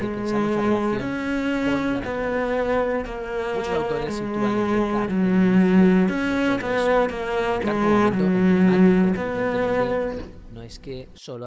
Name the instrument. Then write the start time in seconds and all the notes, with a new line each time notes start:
cello
0.00 G#3
0.99 C#4
2.04 B3
3.05 A#3
4.07 G#3
5.08 F#3
6.08 C#4
6.61 B3
7.09 A#3
7.63 G#3
8.12 F#3
9.16 B3